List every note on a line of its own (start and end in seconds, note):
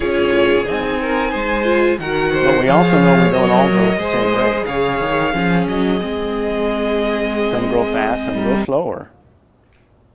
0.00 0.67 C#4
0.00 0.65 F4
0.00 0.99 G#4
0.00 0.66 C#5
0.65 1.34 C4
0.65 1.64 D#4
0.65 1.99 G#5
1.01 1.31 A#4
1.31 1.98 G#3
1.31 1.97 C5
1.64 1.97 F4
1.98 2.65 D#3
1.98 2.68 F#4
1.98 2.32 A#4
1.98 2.65 F#5
2.32 2.65 C5
2.66 3.33 F3
2.66 3.33 G#4
2.66 3.98 C#5
2.66 3.31 F5
3.31 3.97 F#3
3.31 3.99 A#4
3.31 4.65 D#5
3.97 4.63 G#3
3.97 5.32 G#4
3.97 4.64 C5
4.65 5.00 C#3
4.65 5.34 C#5
4.65 5.65 F5
5.00 5.33 D#3
5.32 5.67 F3
5.32 5.99 C#4
5.32 8.35 G#4
5.67 6.00 F#3
5.67 8.65 D#5
6.00 8.33 G#3
6.00 8.65 C4
8.33 8.65 G3
8.33 8.65 A#4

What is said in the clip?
that they're growing right. But we also know we don't all grow at the same rate. Some grow fast, some grow slower.